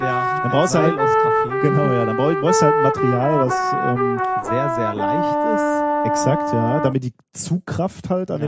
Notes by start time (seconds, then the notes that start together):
0.00 F#4
0.73 G4
0.98 A4
1.50 G4
2.46 A4
2.96 G4
3.21 E4
3.48 F#4
3.96 G4
4.18 F#4
4.47 E4
4.97 D4